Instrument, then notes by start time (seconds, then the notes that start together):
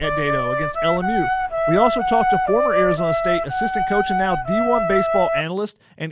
flute
0.01 D5
0.74 E5
1.00 F#5
1.49 E5
1.98 F#5
2.46 D5
2.96 E5
3.47 F#5
4.44 E5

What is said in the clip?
at Dedeaux against LMU. We also talked to former Arizona State assistant coach and now D1 baseball analyst and